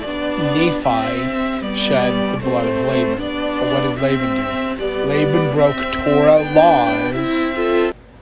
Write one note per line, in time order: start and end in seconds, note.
0.00 0.82 B3
0.00 0.85 D4
0.00 7.53 G4
0.00 0.79 D5
0.82 1.61 C4
0.82 1.62 C4
0.82 1.61 E5
1.61 2.40 G3
1.61 2.40 B3
1.61 2.40 D5
2.40 3.17 A3
2.40 3.17 C4
2.40 3.19 C5
3.17 3.96 B3
3.17 3.96 D4
3.17 3.96 D5
3.96 4.77 C4
3.96 4.78 C4
3.96 4.75 E5
4.78 5.54 G3
4.78 5.56 B3
4.78 5.57 D5
5.54 6.33 C4
5.54 6.36 E5
6.33 7.12 B3
6.33 7.13 D4
6.33 7.12 G5
7.12 7.92 C4
7.12 7.53 E4
7.12 7.91 E5
7.55 7.92 F4
7.55 7.92 A4